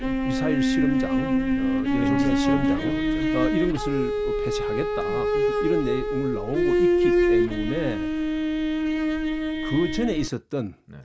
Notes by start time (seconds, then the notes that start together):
0.00 C4
1.84 C#4
2.77 D#4
3.76 G#4
6.54 F4
7.49 D#4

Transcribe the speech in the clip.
미사일 실험장 네. 어, 연소기한 실험장 어, 이런 것을 뭐 폐쇄하겠다 이런 내용을 나오고 있기 때문에 그 전에 있었던 네.